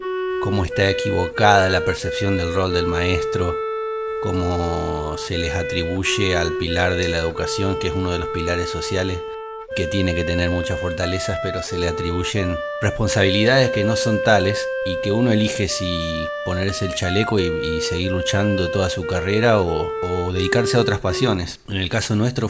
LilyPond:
\new Staff \with { instrumentName = "clarinet" } { \time 4/4 \tempo 4 = 90 fis'4 b'4 ais'4 b'4 | a'1 | b'4 fis'4 b'4 a'4~ | a'2~ a'8 c''4.~ |
c''8 e''4 a'4 d''4 c''8~ | c''2.~ c''8 d''8~ | d''4 dis''8 f''8 ais'4 c''4~ | c''8 ais'4 a'4 g'4 fis'8 | }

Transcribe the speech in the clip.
cómo está equivocada la percepción del rol del maestro, cómo se les atribuye al pilar de la educación, que es uno de los pilares sociales, que tiene que tener muchas fortalezas, pero se le atribuyen responsabilidades que no son tales y que uno elige si ponerse el chaleco y, seguir luchando toda su carrera o, dedicarse a otras pasiones. En el caso nuestro